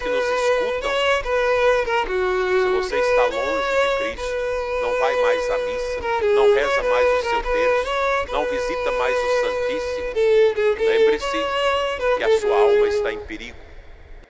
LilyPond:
\new Staff \with { instrumentName = "violin" } { \time 4/4 \tempo 4 = 145 b'2 cis''4 b'4~ | b'8 ais'8 fis'2 b'4 | cis''2 b'2~ | b'2~ b'8 ais'8 gis'4 |
cis''8 b'4 ais'8 b'4 cis''4 | b'1~ | b'8 a'4 gis'8 a'4 cis''4~ | cis''4 b'8 a'8 gis'2 | }